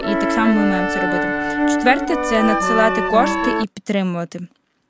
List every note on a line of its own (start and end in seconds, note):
0.00 0.52 C#4
0.00 0.54 E4
0.00 2.07 A4
0.00 0.54 E5
0.53 1.04 D4
0.53 2.35 D4
0.53 2.35 F#5
1.04 1.56 D3
1.56 1.82 D4
1.83 2.06 C#4
2.06 2.57 B3
2.06 3.12 D5
2.36 2.61 E4
2.36 2.59 G5
2.59 3.10 F#3
2.59 3.13 F#4
2.59 3.63 A5
3.10 3.35 G3
3.10 3.64 E4
3.10 3.63 C#5
3.41 3.64 A3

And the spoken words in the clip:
І так само ми маємо це робити. Четверте це надсилати кошти і підтримувати.